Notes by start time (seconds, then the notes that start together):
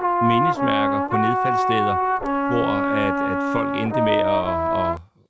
0.00 F4
0.56 C#4
1.10 F#4
2.22 C#4
3.89 D#4
4.44 E4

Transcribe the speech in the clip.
mindesmærker på nedfaldssteder, hvor at, at folk endte med at, at,